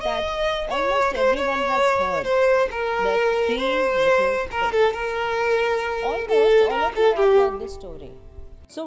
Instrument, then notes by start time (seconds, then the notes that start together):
violin
0.00 D#5
0.69 C#5
1.15 C5
1.36 C#5
2.24 C5
2.71 A#4
3.57 C5
4.51 A#4
4.72 A4
4.93 A#4
6.28 A4
6.70 A#4
6.95 A4
7.16 G4